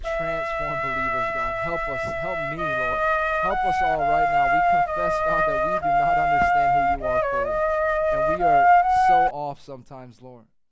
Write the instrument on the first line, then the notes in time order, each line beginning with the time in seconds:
flute
0.03 E5
2.57 D#5
3.49 F#5
3.97 F5
4.86 D#5
5.81 F5
7.00 D#5
7.21 C#5
7.44 D#5
8.38 F5
8.82 F#5